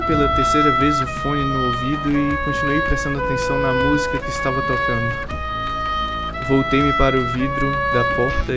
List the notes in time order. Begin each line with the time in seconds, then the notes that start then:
0.00 E5
1.05 D#5
2.13 C#5
3.17 B4
4.21 C#5
5.28 D#5
6.32 E5
7.38 C#5